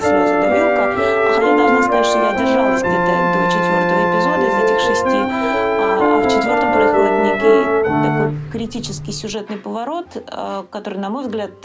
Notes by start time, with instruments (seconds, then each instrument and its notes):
0.00 tuba D4, trombone A4, horn D5, trumpet F5
0.47 tuba B3, trombone G4
0.96 tuba C#4, horn A4, trumpet E5
1.41 tuba D4, trombone F4, trumpet F5
1.66 tuba C4
1.87 tuba A#3, horn D5, trumpet G5
2.34 tuba C4, trombone E4, horn C5
2.82 tuba F3, trombone F4, trumpet A5
4.35 tuba G3
4.57 tuba A3
4.83 tuba A#3
5.04 tuba C4, trumpet G5
5.29 trombone E4
5.40 horn A#4
5.50 tuba C#4, horn A4
5.98 tuba D4, trombone F4, trumpet F5
6.22 tuba C4, trombone E4
6.44 tuba A#3, trombone D4, horn D5
6.69 tuba A3, horn C5
6.92 tuba G3, horn A#4, trumpet E5
7.38 tuba A3, trombone C#4, horn A4
7.83 tuba D3, trombone A3, trumpet F#5